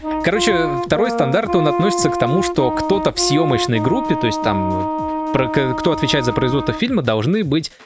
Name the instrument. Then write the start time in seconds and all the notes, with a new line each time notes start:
saxophone
0.00 D#4
0.30 F4
0.89 A#3
1.44 F4
2.54 D#4
3.12 F4
3.70 D#4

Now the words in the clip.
Короче, второй стандарт, он относится к тому, что кто-то в съемочной группе, то есть там кто отвечает за производство фильма, должны быть